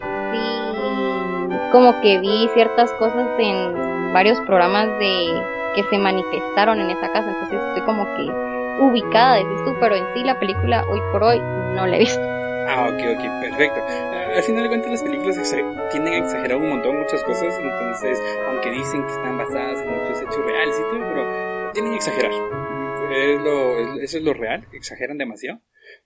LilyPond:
<<
  \new Staff \with { instrumentName = "trumpet" } { \time 4/4 \tempo 4 = 80 b'4 e''4 g''4 fis''4~ | fis''4 e''4 dis''4 e''4 | fis''4 gis''4 fis''8 e''8 dis''4 | cis''2. b'4 |
fis''4 gis''2 fis''4~ | fis''2 e''8 dis''8 e''4 | dis''4 cis''4 e''4 cis''4 | dis''4 c''4 cis''2 | }
  \new Staff \with { instrumentName = "horn" } { \time 4/4 g'2. c''4 | b'4 g'8 a'8 b'2~ | b'2 cis''4 b'4~ | b'2 ais'4 fis'4 |
dis''2 cis''2~ | cis''8 b'8 dis''4 cis''2 | c''4 gis'2 a'4~ | a'4 gis'2. | }
  \new Staff \with { instrumentName = "trombone" } { \time 4/4 d'4 c'4 d'4 e'4 | dis'4 e'4 fis'4 e'4 | fis'4 e'4 cis'4 fis'4 | gis'4 fis'4. e'8 dis'4 |
b'4 gis'8 fis'8 e'4 fis'4~ | fis'8 gis'8 a'4 gis'4 a'8 fis'8 | dis'8 e'16 fis'16 e'4 cis'8 dis'8 e'4 | fis'4 dis'4 e'2 | }
  \new Staff \with { instrumentName = "tuba" } { \time 4/4 g4 c'4 b4 a4 | b4 c'4 b4 cis'4 | dis'4 e'4 ais4 b4 | e4 fis4 fis,4 b,4 |
b4 c'4 cis'8 b8 a4 | d'4 cis'8 c'8 cis'4 fis4 | gis4 cis4 cis'8 b8 a4 | fis4 gis4 cis2 | }
>>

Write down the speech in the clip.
sí como que vi ciertas cosas en varios programas de que se manifestaron en esa casa, entonces estoy como que ubicada, decís tú, pero en sí la película hoy por hoy no la he visto. Ah, ok, ok, perfecto. Ah, al final de cuentas las películas tienden a exagerar un montón muchas cosas, entonces, aunque dicen que están basadas en muchos hechos reales y todo, pero tienden a exagerar es lo, eso es lo real, exageran demasiado.